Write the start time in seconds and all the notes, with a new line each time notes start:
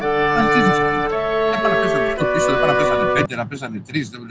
0.00 D3 A4 D5 F#5
1.10 A3 C#5 E5
1.62 G4
2.16 B3 F#4 B4 D5